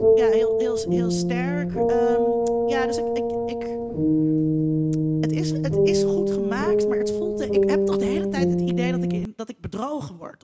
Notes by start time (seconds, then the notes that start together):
0.00 A3
0.86 F3
1.76 A#3
3.94 D#3
5.71 G3
6.60 G#3
7.48 G3
8.36 F3